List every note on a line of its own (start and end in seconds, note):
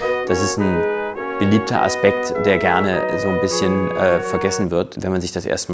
0.00 0.27 B3
0.00 0.28 B3
0.00 0.59 F#4
0.00 0.28 D#5
0.27 0.58 A#3
0.27 0.56 C#4
0.27 0.57 C#5
0.58 1.16 G#3
0.58 1.16 D#4
0.58 1.14 G#4
0.58 1.15 B4
1.14 1.74 A#3
1.14 1.74 C#4
1.14 2.30 F#4
1.14 1.73 C#5
1.73 2.61 B3
1.73 2.33 B3
1.73 2.32 D#5
2.33 2.91 G#3
2.33 2.60 G#4
2.33 2.91 E5
2.60 2.91 C#4
2.60 2.89 A#4
2.91 3.48 F#3
2.91 3.21 D#4
2.91 4.09 B4
2.91 3.50 D#5
3.21 3.49 B3
3.48 4.06 F3
3.48 4.07 G#4
3.48 4.64 C#5
4.08 4.64 F#3
4.08 4.64 F#4
4.08 4.64 A#4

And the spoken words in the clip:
Das ist ein beliebter Aspekt, der gerne so ein bisschen äh, vergessen wird, wenn man sich das erste